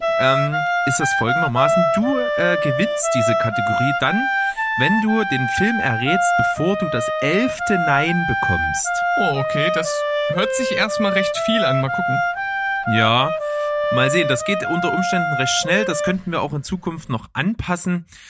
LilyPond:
\new Staff \with { instrumentName = "clarinet" } { \time 4/4 \tempo 4 = 119 e''4 f''4 g''8 f''8 e''4 | d''2 e''4 f''4 | g''4 a''4 g''2 | f''4 dis''2 f''4 |
g''4. f''4 dis''4 d''8~ | d''8 c''4 d''4 e''4 f''8~ | f''8 g''4 f''8 dis''8 d''4.~ | d''8 dis''8 f''2 c''8 d''8 | }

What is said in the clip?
ähm, ist das folgendermaßen. Du äh, gewinnst diese Kategorie dann, wenn du den Film errätst, bevor du das elfte Nein bekommst. Oh, okay, das hört sich erstmal recht viel an. Mal gucken. Ja, mal sehen. Das geht unter Umständen recht schnell. Das könnten wir auch in Zukunft noch anpassen.